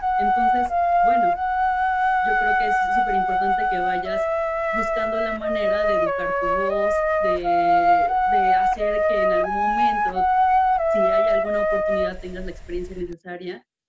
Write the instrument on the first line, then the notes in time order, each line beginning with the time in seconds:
flute
0.00 F#5
0.68 F5
1.34 F#5
4.04 E5
5.39 D#5
6.06 C#5
6.69 D#5
7.43 F5
8.07 F#5
8.77 D#5
9.43 G#5
10.13 F#5
10.78 E5
11.44 D#5